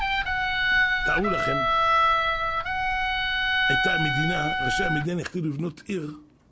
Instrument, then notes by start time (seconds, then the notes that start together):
oboe
0.00 G5
0.25 F#5
1.23 E5
2.64 F#5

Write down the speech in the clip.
תארו לכם, הייתה מדינה, ראשי המדינה החליטו לבנות עיר